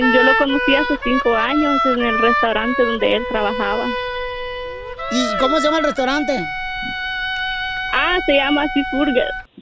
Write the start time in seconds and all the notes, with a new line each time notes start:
0.00 A4
0.48 B4
1.01 C#5
1.23 D5
1.48 E5
1.99 D5
2.49 C#5
2.98 B4
4.97 E5
5.95 F#5